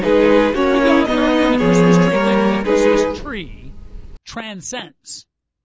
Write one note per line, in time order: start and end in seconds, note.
0.00 0.53 G#3
0.00 0.53 D#4
0.00 0.54 G#4
0.00 0.54 B4
0.53 1.06 A#3
0.53 1.06 C#4
0.53 0.80 F#4
0.53 1.04 C#5
0.82 1.08 E4
1.04 2.11 B3
1.04 1.60 B3
1.04 1.58 D#4
1.04 1.57 D#5
1.58 2.11 F3
1.58 2.11 G#4
1.58 2.63 C#5
2.11 2.63 G3
2.11 2.63 A#3
2.11 2.64 A#4
2.63 3.16 G#3
2.63 3.16 D#4
2.63 3.17 G#4
2.63 3.17 B4